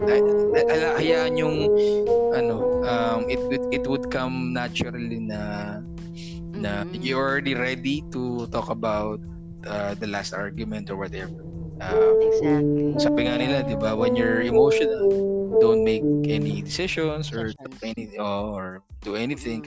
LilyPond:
\new Staff \with { instrumentName = "tuba" } { \time 4/4 \tempo 4 = 116 gis4 ais4 b4 gis4 | ais4 b2. | e1~ | e1~ |
e1~ | e2. a4 | d4 d'4 cis'4 b4 | a4 g4 a4 d4 | }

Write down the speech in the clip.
Oo. Hala- hayaan yung ano Oo. um it would it would come naturally na na Mhm. you're already ready to talk about uh, the last argument or whatever uh, Exactly. sabi nga nila Yeah. 'di ba when you're emotional don't make any decisions or do any oh, or do anything Mm.